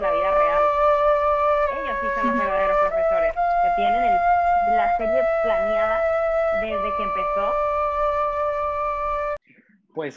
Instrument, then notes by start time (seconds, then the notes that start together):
flute
0.00 D5
1.66 C#5
2.48 D5
2.90 E5
3.34 F5
4.99 E5
6.69 D5